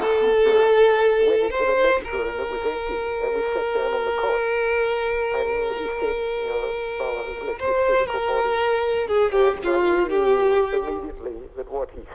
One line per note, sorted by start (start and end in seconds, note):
0.00 1.50 A4
1.50 2.01 C5
2.04 7.58 A#4
7.59 8.06 C5
8.06 9.07 A#4
9.07 9.32 G#4
9.32 9.57 G4
9.63 10.09 F4
10.09 11.10 G4